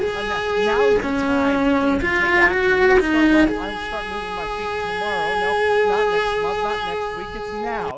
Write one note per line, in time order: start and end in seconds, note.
0.00 0.98 G#4
1.01 2.00 C#4
2.01 2.49 F4
2.49 2.99 F#4
2.99 3.47 D#4
3.47 7.90 G#4